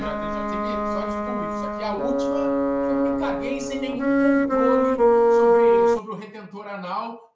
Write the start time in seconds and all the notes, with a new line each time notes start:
0.00 G#3
1.96 C#3
3.97 C#4
4.48 C4
4.97 A#3